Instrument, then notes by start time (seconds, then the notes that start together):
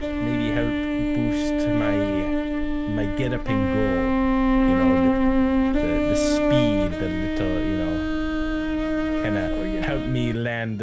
viola
0.00 D4
3.45 C4
5.74 D4
6.90 D#4